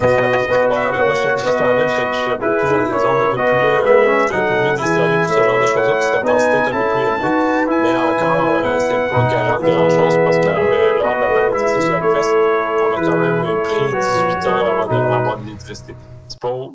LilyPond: <<
  \new Staff \with { instrumentName = "trumpet" } { \time 4/4 \tempo 4 = 125 dis''4. e''8 fis''4 dis''4~ | dis''4 b'4 cis''4 dis''4 | e''4 fis''4 gis''4 e''4 | fis''4 gis''4 a''2 |
gis''2 fis''2 | e''2. dis''4 | e''4 cis''2 b'4 | cis''2. b'4 | }
  \new Staff \with { instrumentName = "horn" } { \time 4/4 fis'4 b'4 cis''4 b'4~ | b'4 gis'4 ais'4 b'4~ | b'4 a'4 gis'4 cis''4~ | cis''4 b'4 a'4 b'4~ |
b'2.~ b'8 a'8 | gis'2 b'2~ | b'4 a'2 gis'4 | a'4 b'4 ais'4 fis'4 | }
  \new Staff \with { instrumentName = "trombone" } { \time 4/4 b4 fis'2.~ | fis'4 e'2 fis'4 | b8 cis'8 dis'4 e'2~ | e'4 dis'4 e'4 fis'4 |
e'2. dis'4 | b2 gis'4 fis'4 | e'1~ | e'4 fis'4. e'8 dis'4 | }
  \new Staff \with { instrumentName = "tuba" } { \time 4/4 b,4 b4 ais4 b4~ | b4 e'8 dis'8 cis'4 b8 a8 | gis4 fis4 e4 a4~ | a4 b4 cis'4 dis'4 |
e'4 e8 e'8 b4 b,4 | e2 gis8 a8 b8 a8 | gis8 e8 a2 e4 | a8 gis8 fis8 f8 fis4 b,4 | }
>>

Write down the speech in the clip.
ouais, mais moi, je suis un peu plus en ville, fait que je suis un peu plus dans des zones un peu plus, euh, peut-être un peu mieux desservies pour ce genre de choses-là, parce que la densité est un peu plus élevée. Mais encore, euh, c'est pas garant de grand-chose, parce que euh, lors de la panne d'électricité du Hackfest, on a quand même pris 18 heures avant d'avoir de l'électricité. C'est pas,